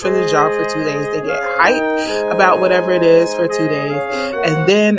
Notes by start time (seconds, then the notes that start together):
0.01 G#3 G#4 C5 D#5
1.21 C#4 C#5 F5
1.43 C5
1.63 D#4 A#4 G5
2.06 G#3 C5 G#5
3.48 G#4 D#5
3.89 C#4 C#5 F5
4.12 C4
4.31 A#3 F#4 F#5
4.54 C5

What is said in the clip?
for the job for two days. They get hyped about whatever it is for two days. And then